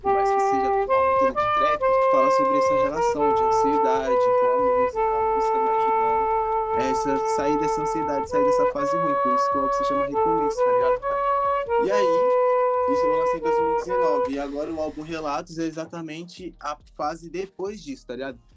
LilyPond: \new Staff \with { instrumentName = "saxophone" } { \time 4/4 \tempo 4 = 134 g'2 c''4 d''4 | c''2~ c''8 ais'8 a'4~ | a'4 b'2 a'4~ | a'1~ |
a'2~ a'8 b'4 cis''8~ | cis''2~ cis''8 a'4 b'8~ | b'8 cis''4. ais'8 b'4.~ | b'2 ais'4 b'4 | }